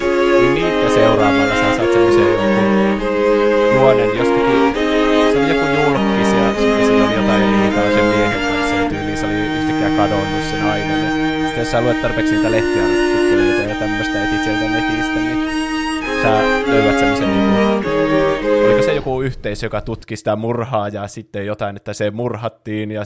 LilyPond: <<
  \new Staff \with { instrumentName = "violin" } { \time 4/4 \tempo 4 = 101 cis''4 dis''4 f''4 cis''4~ | cis''4 c''2 ais'4 | dis''4 f''4 dis''2~ | dis''4 f''2 g''4~ |
g''1~ | g''8. ais''4.~ ais''16 gis''8 g''4~ | g''2 ais''4 gis''8 g''8 | f''4 dis''4 cis''4 c''4 | }
  \new Staff \with { instrumentName = "violin" } { \time 4/4 gis'2. ais'4~ | ais'4 gis'2 f'8 g'8 | gis'2 ais'4 gis'4 | ais'4 c''4 ais'2~ |
ais'1~ | ais'1~ | ais'2. gis'4~ | gis'4 ais'4 gis'8 g'8 gis'4 | }
  \new Staff \with { instrumentName = "viola" } { \time 4/4 f'4 dis'4 cis'8 dis'8 f'4 | dis'2. cis'4 | dis'4 cis'2 c'4 | dis'2 d'4 dis'4~ |
dis'1~ | dis'4 f'2 dis'4~ | dis'1 | cis'4. ais8 dis'2 | }
  \new Staff \with { instrumentName = "cello" } { \time 4/4 cis'4 c'4 cis'8 c'8 ais8 gis8 | g4 gis2 ais4 | c'4 cis'4 g4 gis4 | g4 gis4 ais4 dis4~ |
dis1 | dis'4 d'2 dis'4~ | dis'2. c'4 | cis'4 g4 dis4 gis4 | }
>>